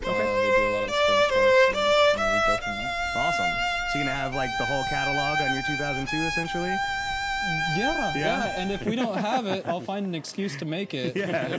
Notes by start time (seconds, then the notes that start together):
0.03 C5
0.88 D5
1.29 C5
1.73 D5
2.17 E5
2.60 F5
4.31 G5
6.06 G#5
6.44 G5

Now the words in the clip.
Okay. Uh, they do a lot of the springs for us, and, and we go from there. Awesome. So you're gonna have like the whole catalog on your 2002 essentially. Yeah, Yeah? And if we don't have it, I'll find an excuse to make it Yeah.